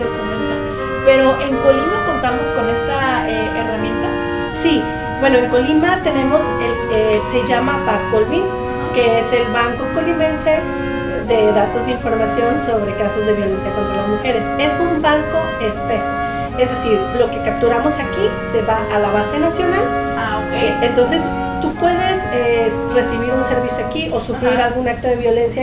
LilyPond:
<<
  \new Staff \with { instrumentName = "flute" } { \time 4/4 \tempo 4 = 80 dis''2 f''4 g''4~ | g''4 gis''4 fis''2 | gis''4 ais''2 fis''4~ | fis''4 gis''2 fis''4 |
f''4 dis''4 gis''4 f''4 | dis''4 f''4 fis''4 f''4 | dis''2 f''4 gis''4 | fis''4 f''8 dis''8 cis''4 dis''4 | }
  \new Staff \with { instrumentName = "oboe" } { \time 4/4 ais'4 c''4 d''4 dis''4 | ais'1 | cis''4. b'8 cis''4 dis''4~ | dis''2 c''4 ais'8 c''8 |
cis''4 c''4 dis''4 cis''4 | c''4 cis''4 dis''4 cis''4~ | cis''4 c''4 cis''4 gis'4 | ais'4 gis'4. fis'4. | }
  \new Staff \with { instrumentName = "clarinet" } { \time 4/4 g'2 gis'4 ais'4 | dis'4 f'4 dis'2 | f'4 fis'2.~ | fis'4 dis'4 f'4 fis'4 |
gis'1~ | gis'1 | ais'4 gis'2 cis'4~ | cis'4 b4 cis'4 b4 | }
  \new Staff \with { instrumentName = "bassoon" } { \time 4/4 dis'8 d'8 c'4 ais8 gis8 dis4 | dis'4 d'4 dis'2 | cis'8 b8 ais8 gis8 fis4 b4~ | b4 c'4 cis'4 dis'4 |
cis'4 gis4 c'4 cis'4 | gis4 cis'4 c'4 cis'4 | fis4 gis4 cis'4 f4 | fis4 gis4 ais4 b4 | }
>>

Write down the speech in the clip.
documenta. Pero en Colima contamos con esta eh, herramienta. Sí, bueno, en Colima tenemos, el, eh, se llama BACOLVIN, uh -huh. que es el Banco Colimense de Datos de Información sobre Casos de Violencia contra las Mujeres. Es un banco espejo. Es decir, lo que capturamos aquí se va a la base nacional. Ah, ok. Eh, entonces, tú puedes eh, recibir un servicio aquí o sufrir algún acto de violencia